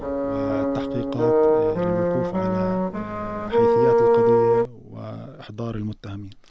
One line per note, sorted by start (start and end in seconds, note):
0.00 1.17 C#3
1.17 1.74 D#3
1.74 2.32 F3
2.32 2.90 F#3
2.92 3.50 G#3
3.50 4.65 A#3